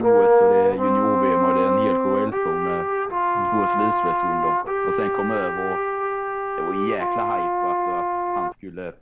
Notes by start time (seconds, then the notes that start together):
0.00 A#3
0.76 C4
2.31 G4
3.09 F4
4.66 G4
6.99 F4